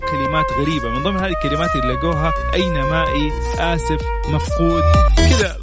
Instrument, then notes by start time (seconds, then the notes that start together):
flute
0.01 C5
0.62 C#5
1.29 D#5
1.91 C#5
2.57 C5
3.19 A#4
4.49 D5